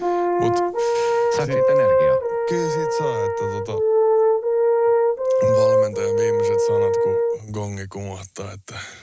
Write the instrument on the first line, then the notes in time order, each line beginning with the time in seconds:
horn
0.00 F4
0.73 A#4
1.49 C5
2.21 A#4
3.69 A4
4.42 A#4
5.17 C5
5.92 A#4